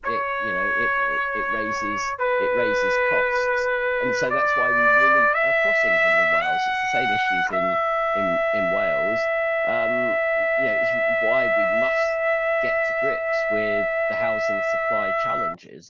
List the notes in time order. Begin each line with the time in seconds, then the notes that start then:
0.03 C#5
2.18 B4
4.30 D5
5.34 E5
6.41 F#5
7.52 E5